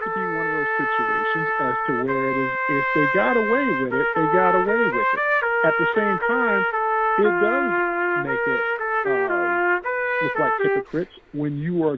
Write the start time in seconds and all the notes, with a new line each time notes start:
0.00 A4
2.08 C5
3.90 A#4
4.14 A4
4.66 A#4
4.92 C5
5.16 D5
5.42 A#4
5.94 A4
6.21 A#4
6.72 A4
7.24 F4
8.26 A#4
8.79 A4
9.04 G4
9.29 F4
9.83 B4
10.35 A4
10.59 G4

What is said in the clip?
to be one of those situations as to where it is if they got away with it, they got away with it. At the same time, it does make it uh, look like hypocrites when you are